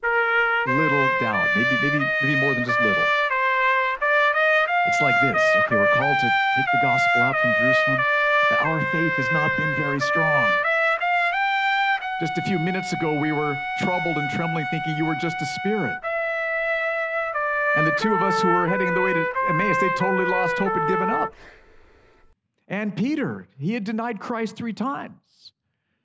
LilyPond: \new Staff \with { instrumentName = "trumpet" } { \time 4/4 \tempo 4 = 90 ais'4 c''4 d''4 dis''4 | d''4 c''4 d''8 dis''8 f''4 | dis''8 d''8 g''4 f''4 dis''4 | d''4 c''2 d''4 |
e''8 f''8 g''4 fis''2~ | fis''1 | e''2 d''4 a'4 | b'4 c''4 b'4 a'4 | }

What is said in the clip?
little doubt, maybe, maybe, maybe more than just little. It's like this okay, we're called to take the gospel out from Jerusalem, but our faith has not been very strong. Just a few minutes ago, we were troubled and trembling, thinking you were just a spirit. And the two of us who were heading the way to Emmaus, they totally lost hope and given up. And Peter, he had denied Christ three times.